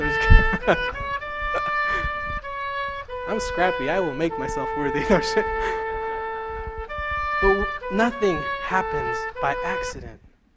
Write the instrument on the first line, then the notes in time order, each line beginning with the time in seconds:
oboe
0.00 A4
0.61 B4
0.93 C#5
1.19 D5
2.42 C#5
3.08 B4
4.29 A4
6.88 D5
7.81 B4
8.10 C#5
8.70 A4
9.35 B4